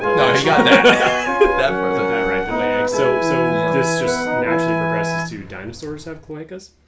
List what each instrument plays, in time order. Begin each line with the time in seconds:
0.00 tuba G#3, trombone F4, horn B4, trumpet G#5
0.42 tuba F#3, trombone F#4, horn A#4, trumpet A#5
0.82 tuba B3, horn D#5, trumpet G#5
1.24 tuba C#4, trombone F4, horn C#5
1.44 horn B4
1.65 tuba F#3, trombone C#4, horn A#4, trumpet F#5
2.49 tuba B3, trombone D#4, horn B4
2.91 tuba G#3, trombone E4, trumpet G#5
3.19 tuba E3
4.04 tuba B3, trumpet F#5
4.25 trombone D#4
4.45 tuba E3, trombone E4, trumpet G#5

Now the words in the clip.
But no, like, you got that. that part. got that right. They lay eggs. So so Yeah. this just naturally progresses to dinosaurs have cloacas.